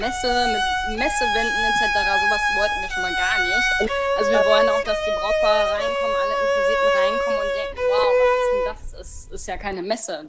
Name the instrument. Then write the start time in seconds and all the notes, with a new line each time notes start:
violin
0.00 F#5
0.97 G#5
2.89 F#5
3.88 C#5
4.85 D#5
5.79 C#5
7.76 B4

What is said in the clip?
Messe mit Messewänden etc. Sowas wollten wir schon mal gar nicht. Also wir wollen auch, dass die Brautpaare reinkommen, alle Interessierten reinkommen und denken, wow, was ist denn das? Es ist ja keine Messe.